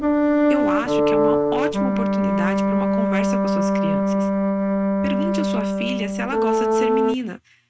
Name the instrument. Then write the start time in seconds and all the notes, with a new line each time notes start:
bassoon
0.00 D4
0.84 D3
1.72 G3
6.30 A3